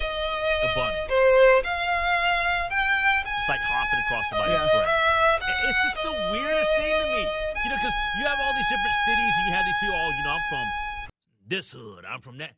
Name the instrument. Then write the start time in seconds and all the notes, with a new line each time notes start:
violin
0.00 D#5
1.09 C5
1.63 F5
2.70 G5
3.25 G#5
4.31 D#5
4.85 E5
5.41 F#5
5.95 D#5
7.55 G#5